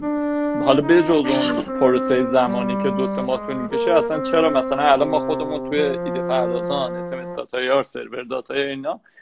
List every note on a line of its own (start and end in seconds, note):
0.00 0.81 D4
0.81 1.21 D#4
1.21 1.63 D4
1.66 2.45 C4
2.45 3.28 G3
3.28 3.69 G#3
3.69 4.10 A#3
4.10 4.92 C4
4.94 5.75 C3
5.75 7.39 F3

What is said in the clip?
حالا به جز اون پروسه زمانی که دو سه ماه طول می‌کشه اصلا چرا مثلا الان ما خودمون توی ایده پردازان اسم استاتایار سرور داتای اینا